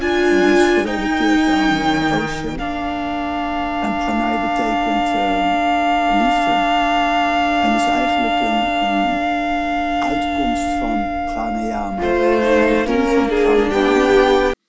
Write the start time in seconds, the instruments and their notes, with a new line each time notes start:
0.00 cello D4, viola F4, violin A#4 G#5
0.84 viola D#4, cello D#4, violin G5
1.70 cello D#3
2.56 cello A#3, viola D4, violin F5
11.98 cello A3, viola F4, violin C5
12.42 viola D#4
12.86 cello A#3, viola C#4, violin A#4
13.28 viola D4, violin G#4
13.69 cello B3, violin G4 G5